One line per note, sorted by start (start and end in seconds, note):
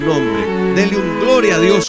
0.00 0.24 A3
0.00 0.92 C#4
0.00 0.46 E4
0.00 0.90 A4
0.24 0.47 G#3
0.46 0.93 F#3
0.46 0.92 F#4
0.90 1.40 G#3
0.90 1.39 B3
0.90 1.84 E4
0.90 1.37 B4
1.38 1.84 A3
1.38 1.84 C#5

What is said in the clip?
nombre. Dele un gloria a Dios